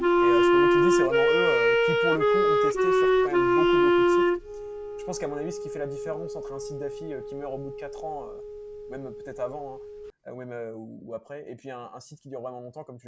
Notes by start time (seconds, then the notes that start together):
0.00 F4
1.09 A#4
2.17 G#4
2.74 F#4
3.30 F4
4.36 G#4